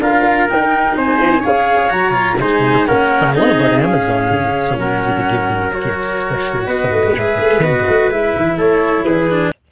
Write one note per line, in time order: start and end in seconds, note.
0.00 0.48 D4
0.00 0.49 F4
0.00 0.97 A#4
0.00 0.48 F5
0.49 1.43 D#4
0.49 0.95 D#4
0.49 0.97 G5
0.95 1.43 C4
0.95 1.40 C5
0.95 1.44 G#5
1.40 1.90 C#4
1.40 1.89 G#4
1.40 2.35 C#5
1.40 1.91 F5
1.89 2.38 F#3
1.89 2.12 F#4
1.89 2.39 A#5
2.12 2.36 F4
2.38 2.86 G#3
2.38 2.87 D#4
2.38 2.87 C5
2.38 2.85 G#5
2.85 3.34 A#3
2.85 3.34 C#4
2.85 3.34 A#4
2.85 3.33 F#5
3.34 3.80 C4
3.34 3.80 D#4
3.34 4.78 G#4
3.34 3.82 D#5
3.80 4.28 C#4
3.80 5.71 C#4
3.80 4.78 F5
4.30 4.76 C#3
4.76 6.67 F#3
4.76 6.66 A#4
4.76 5.72 F#5
5.72 7.13 F#4
5.72 6.67 C#5
6.66 6.90 B3
6.66 8.56 B4
6.66 7.14 D#5
6.91 7.13 A3
7.13 7.37 G#3
7.13 7.61 G#4
7.13 7.62 E5
7.39 7.60 A3
7.60 7.84 B3
7.60 8.10 F#4
7.60 8.10 D#5
7.87 8.09 A3
8.09 8.33 G#3
8.09 9.30 E4
8.09 8.58 E5
8.36 8.58 E3
8.57 9.04 A3
8.57 9.05 A4
8.57 9.04 C#5
9.04 9.52 E3
9.04 9.52 G#4
9.04 9.52 B4
9.30 9.52 D4